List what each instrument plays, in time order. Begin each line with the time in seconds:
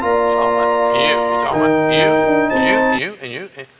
0.00 tuba A#3, trombone F4, horn D5, trumpet A#5
1.50 tuba D#3, trombone D#4, horn A#4, trumpet G5
1.96 tuba D#4
2.26 tuba D4
2.49 tuba C4, horn C5, trumpet A5